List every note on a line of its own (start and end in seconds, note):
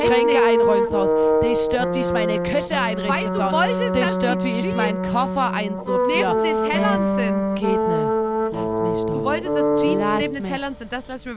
0.00 0.89 A#3
0.89 1.78 D#3
1.78 2.67 F3
2.69 5.83 F#3
5.85 6.25 B3
6.25 6.70 A3
6.71 7.61 G3
7.61 8.50 A3
8.52 9.41 A2
9.43 10.32 D3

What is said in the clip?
Schränke einräume zu Hause. Dich stört, wie ich meine Küche einrichte Weil du zu Hause. wolltest, Dich stört, wie ich meinen Jeans Koffer einsortiere. neben den Tellern es sind. Geht ne. Lass mich doch. Du wolltest, dass Jeans Lass neben den mich. Tellern sind. Das lasse ich mir